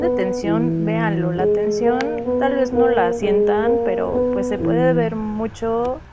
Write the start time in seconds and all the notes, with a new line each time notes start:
0.00 B3
0.43 E3
1.37 G#3
1.82 A#3
2.24 B3
2.74 A#3
3.21 G#3
3.64 A#3
4.12 B3
4.59 E3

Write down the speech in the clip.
de tensión, véanlo, la tensión tal vez no la sientan, pero pues se puede ver mucho